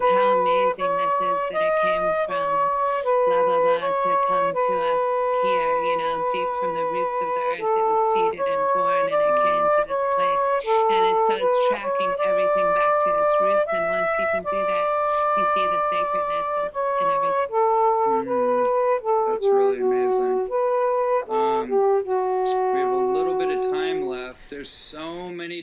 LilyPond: \new Staff \with { instrumentName = "saxophone" } { \time 4/4 \tempo 4 = 79 b'4 cis''4 dis''4 cis''4 | b'4 cis''4 b'2~ | b'2 a'4 cis''4 | d''4 cis''4 a'4 b'8 cis''8 |
d''2 e''4 d''4~ | d''2 cis''4 a'4 | b'4 a'8 g'8 fis'4 b'4 | a'8 g'8 fis'2. | }